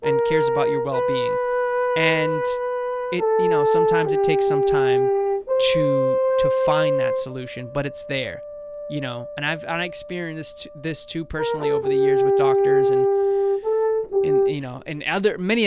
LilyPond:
\new Staff \with { instrumentName = "horn" } { \time 4/4 \tempo 4 = 132 ais'2 b'2~ | b'2. a'4~ | a'4 g'2. | c''1 |
d''1~ | d''1~ | d''4 ais'8 a'8 g'2~ | g'2 a'4 g'4 | }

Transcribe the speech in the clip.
and cares about your well being. And it, you know, sometimes it takes some time to to find that solution, but it's there, you know. And I've and I experienced this this too personally over the years with doctors and and you know and other many